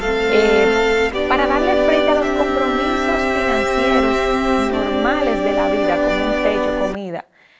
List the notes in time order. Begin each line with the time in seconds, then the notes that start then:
0.00 A3 C4 A4 F5
1.11 B3 D4 G4 D5
2.22 C4 E5
3.33 C4
4.71 D4 D5
5.82 B3